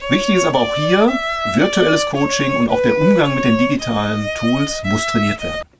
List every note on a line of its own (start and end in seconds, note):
0.00 0.53 C#5
0.53 1.07 D5
1.07 1.59 E5
1.59 2.13 D5
2.14 2.68 C#5
2.69 3.23 B4
3.23 3.77 C#5
3.79 4.83 D#5
4.83 5.37 E5
5.39 5.63 D#5